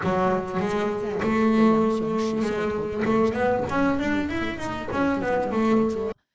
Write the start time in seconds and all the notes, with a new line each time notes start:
0.03 F#3
0.60 G#3
1.22 A3
2.42 G#3
3.04 A3
3.33 B3
3.69 C#4
3.99 D4
4.29 E4
4.58 D#4
4.91 C#4
5.21 B3
5.51 A3